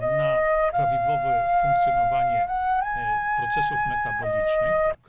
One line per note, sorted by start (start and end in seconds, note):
0.00 0.71 D#5
0.72 2.47 F5
2.47 2.81 F#5
2.81 4.22 G#5
4.22 4.93 D#5